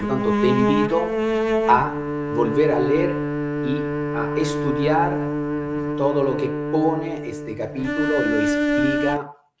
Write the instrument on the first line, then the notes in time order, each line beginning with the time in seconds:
cello
0.00 G#3
0.90 A3
1.80 D3
7.84 D4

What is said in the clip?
lo tanto, te invito a volver a leer y a estudiar todo lo que pone este capítulo y lo explica